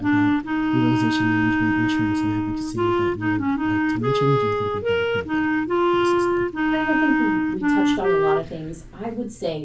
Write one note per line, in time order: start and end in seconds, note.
0.00 0.42 D4
0.44 2.74 D#4
2.74 3.16 F4
3.17 3.38 D#4
3.38 3.56 C#4
3.56 3.98 D#4
4.00 4.82 G#4
4.82 5.24 A#4
5.25 5.66 D#4
5.66 6.50 F4
6.52 7.57 D#4
7.58 8.00 D4
8.00 8.42 G4